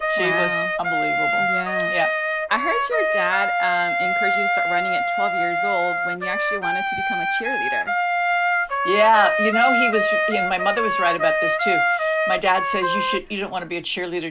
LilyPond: \new Staff \with { instrumentName = "trumpet" } { \time 4/4 \tempo 4 = 145 dis''2 f''2 | dis''2 cis''4 dis''4 | f''1~ | f''2. d''4 |
g''2 gis''4 f''4~ | f''4 cis''4 dis''4 f''4 | dis''4 f''8 dis''8 cis''4 dis''4 | f''4 dis''4 cis''4 c''4 | }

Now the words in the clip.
She wow. was unbelievable. Yeah. Yeah. I heard your dad um, encourage you to start running at 12 years old when you actually wanted to become a cheerleader. Yeah, you know, he was, and my mother was right about this too. my dad says you should you don't want to be a cheerleader.